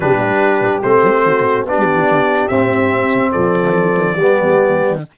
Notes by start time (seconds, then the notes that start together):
0.00 G3 D4 G4 B4
0.82 A3 C4 C5
1.25 F#4
1.64 B3 D4 G4 D5
2.48 C4 E5
3.31 F3 A4 D5
4.14 G3 G4
4.21 B3